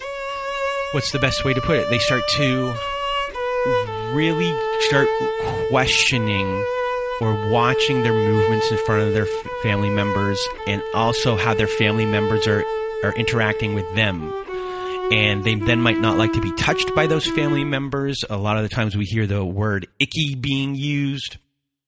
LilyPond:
\new Staff \with { instrumentName = "violin" } { \time 4/4 \tempo 4 = 108 cis''2 d''2~ | d''4 cis''4 b'4 a'4~ | a'2. b'4~ | b'4 a'2.~ |
a'4 b'2 a'4~ | a'1~ | a'4. g'8 fis'2 | e'2 fis'4 e'4 | }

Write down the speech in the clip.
what's the best way to put it? They start to really start questioning or watching their movements in front of their f- family members and also how their family members are are interacting with them and they then might not like to be touched by those family members. A lot of the times we hear the word icky being used.